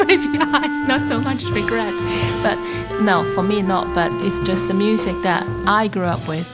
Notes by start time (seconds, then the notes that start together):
0.01 D4
1.41 F4
2.88 G4
3.63 F4